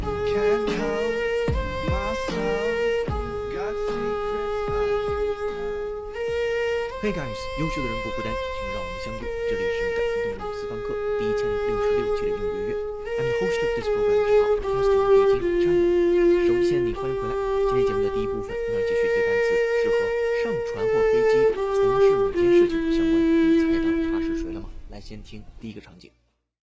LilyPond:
\new Staff \with { instrumentName = "viola" } { \time 4/4 \tempo 4 = 78 gis'4 ais'4 c''4 ais'4 | gis'1 | ais'4 c''2. | ais'4. gis'2~ gis'8~ |
gis'4 ais'4 gis'4 g'4 | f'2 g'2 | ais'2. a'4 | g'4 f'8 e'2~ e'8 | }